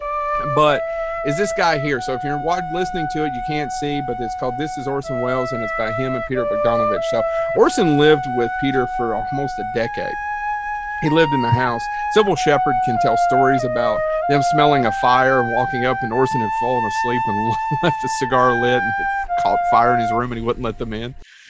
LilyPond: \new Staff \with { instrumentName = "flute" } { \time 4/4 \tempo 4 = 95 d''4 e''2 fis''4~ | fis''1 | e''2 d''4 e''4 | fis''2.~ fis''8 gis''8~ |
gis''4. ais''4 gis''4 fis''8~ | fis''8 f''4 dis''4 f''4 g''8~ | g''4. a''2~ a''8~ | a''4 g''4. f''4. | }